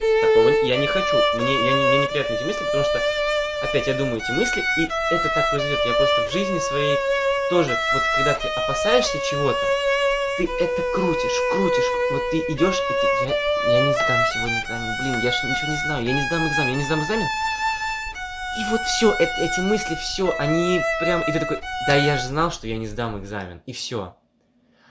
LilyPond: \new Staff \with { instrumentName = "violin" } { \time 4/4 \tempo 4 = 86 a'4 d''4 cis''4 d''4~ | d''2 fis''4 e''4 | d''4 cis''2 e''4 | dis''4 cis''2 b'4~ |
b'2 cis''4 d''4 | e''8 fis''16 g''16 fis''2 gis''4 | a''2 fis''2~ | fis''4 e''2 fis''4 | }